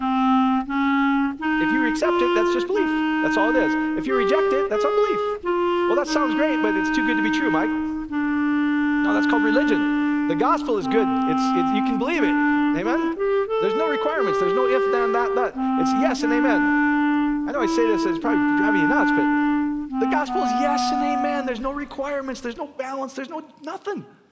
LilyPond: \new Staff \with { instrumentName = "clarinet" } { \time 4/4 \tempo 4 = 89 c'4 cis'4 dis'4 f'4 | dis'2 g'4 gis'4 | f'4 dis'2. | d'1 |
c'2 d'4 e'8 g'8 | a'4 g'2 c'4 | d'2 e'4 d'4~ | d'4. c'8 b2 | }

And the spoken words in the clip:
If you accept it, that's just belief. That's all it is. If you reject it, that's unbelief. Well, that sounds great, but it's too good to be true, Mike. No, that's called religion. The gospel is good. It's, it, you can believe it. Amen? There's no requirements. There's no if, then, that, that. It's yes and amen. I know I say this, it's probably driving you nuts, but the gospel is yes and amen. There's no requirements, there's no balance, there's no nothing.